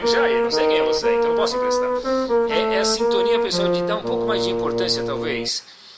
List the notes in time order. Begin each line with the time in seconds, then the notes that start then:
0.01 A#3
0.50 D#3
1.01 A#3
1.50 B3
2.03 C4
2.27 A#3
2.49 A3
2.97 A#3
3.51 F3
4.01 A#2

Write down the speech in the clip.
Njai, eu não sei quem é você, então não posso emprestar. É, é, a sintonia, pessoal, de dar um pouco mais de importância, talvez.